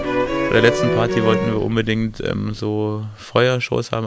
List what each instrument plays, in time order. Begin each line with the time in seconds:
0.00 cello B2, viola D4, violin B4
0.26 cello C#3, viola E4, violin C#5
0.53 cello D3, viola F#4, violin D5
0.79 cello E3
1.06 cello F#3, violin A#4 C#5